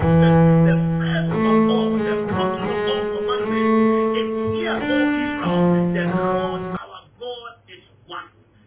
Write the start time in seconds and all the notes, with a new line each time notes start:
0.00 E3
1.33 A3
1.97 G#3
2.31 F#3
2.65 G#3
3.44 A3
4.80 D4
5.43 F3
6.10 F#3